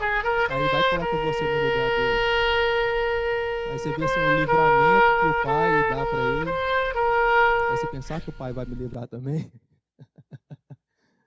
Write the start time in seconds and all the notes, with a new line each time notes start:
0.00 G#4
0.23 A#4
0.49 C5
1.01 A#4
4.00 C5
4.47 A#4
5.46 A4
5.96 A#4
6.45 C5
6.94 A#4